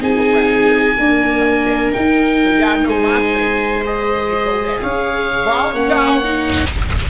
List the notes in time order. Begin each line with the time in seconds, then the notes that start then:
0.00 C4 D#4 G#4 G#5
0.97 A#3 D4 A#4
1.91 D#4 G5
2.87 G#3 C5 G#5
3.84 G#4 D#5
4.80 C#4 C#5 F5
5.73 A#3 C#4 F#5
6.23 D#4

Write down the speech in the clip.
do around here when we talk that money. So y'all know my favorite sound when it go down. Vault talk.